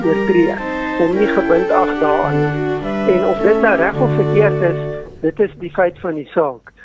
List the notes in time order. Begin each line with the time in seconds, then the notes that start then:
0.00 G3 G4 A#4 A#5
0.27 F4
0.56 C4 D#4 C5 A5
1.10 C#4 E4 A#4 G5
1.44 A4
1.67 D4 F#5
1.95 G4
2.23 D3 A4
2.54 F#4
2.80 G3 B4 E5
3.37 A3 C#4 A4
3.66 G4
3.92 D3 A3 F#4 D5